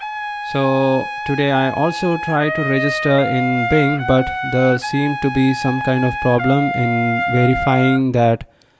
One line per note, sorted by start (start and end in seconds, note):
0.00 2.39 G#5
2.39 3.18 D#5
3.18 3.98 F5
3.98 4.78 F#5
4.81 6.38 G#5
6.38 7.98 F5